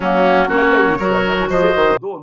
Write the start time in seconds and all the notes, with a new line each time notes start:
0.00 F#3 A#3 C#4 F#4
0.47 A#3 C#4 F#4 C#5
0.99 F#3 F#4 A#4
1.49 F3 C5 D#5
1.75 D#3